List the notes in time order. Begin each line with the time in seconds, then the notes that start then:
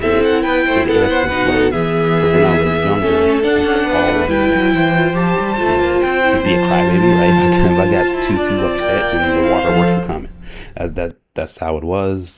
0.00 C4 E4 A4 E5
0.23 F#5
0.42 B3 B4 G5
0.65 A3 C5
0.86 B3 A4 F#5
1.08 C5
1.27 B2 D#4 B4
1.51 A4
1.71 E3 B3 G#4 E5
3.00 A3 C#4 A4
3.42 D4 F#5
3.64 C#4
3.83 B3 B4
4.09 A3
4.27 G3 E4 G5
4.54 F#3
4.73 E3 C5
4.95 F4
5.13 F3 G4 A5
5.39 G3
5.57 A3 F4
5.78 A#3
6.00 C4 G5
6.23 E4
6.43 F3 F4 A5
7.94 F4
8.14 E4
8.36 D4 D5
8.56 C4
8.79 A#3 G5
9.20 C4 E4 C5
9.42 F5
9.66 F3 A4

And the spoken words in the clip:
And it it ebbs and flows. So when I was younger, I used to always, you know, just be a crybaby, right? If I, if I got too too upset, then the waterworks were coming. That, that that's how it was.